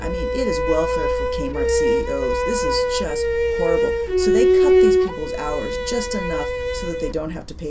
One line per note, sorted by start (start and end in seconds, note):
0.00 1.53 B4
1.54 2.04 A#4
2.04 3.06 B4
3.06 4.08 A#4
4.08 5.08 F#4
5.08 7.11 B4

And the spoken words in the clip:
I mean it is welfare for Kmart CEOs this is just horrible. So they cut these people's hours just enough so that they don't have to pay